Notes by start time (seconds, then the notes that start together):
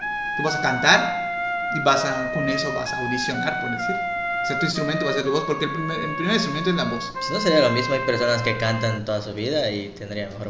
0.00 G#5
0.47 F#5
0.92 F5
1.90 D#5
2.85 G#5
3.33 F#5
3.77 F5
4.74 D#5
5.24 C#5
7.14 C5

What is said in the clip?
Tú vas a cantar y vas a, con eso vas a audicionar, por decir. O sea, tu instrumento va a ser tu voz, porque el primer, el primer instrumento es la voz. Pues no sería lo mismo, hay personas que cantan toda su vida y tendrían mejor